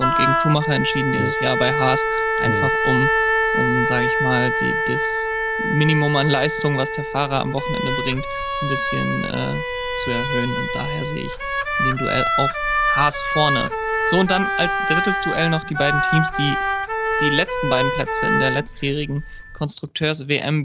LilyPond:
\new Staff \with { instrumentName = "oboe" } { \time 4/4 \tempo 4 = 103 e'4 a'2.~ | a'1~ | a'1~ | a'4 b'4 cis''2 |
b'2.~ b'8 cis''8 | d''8 e''4 d''4 cis''4 a'8~ | a'8 g'2~ g'8 fis'4 | g'4 a'4 b'4 a'4 | }